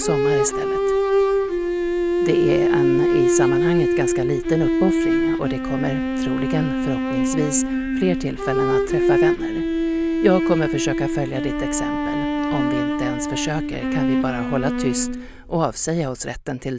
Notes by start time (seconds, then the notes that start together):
0.00 G#4
0.51 G4
1.48 F4
4.44 E4
5.41 C4
8.37 G4
8.88 F4
9.38 E4
11.32 D4
13.79 C4
14.26 B3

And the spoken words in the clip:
sommar istället. Det är en i sammanhanget ganska liten uppoffring och det kommer troligen, förhoppningsvis, fler tillfällen att träffa vänner. Jag kommer försöka följa ditt exempel. Om vi inte ens försöker kan vi bara hålla tyst och avsäga oss rätten till